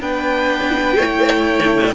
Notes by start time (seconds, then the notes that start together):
0.00 B3 D4 B4 G5
0.96 A3 E4 C#5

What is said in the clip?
Good enough.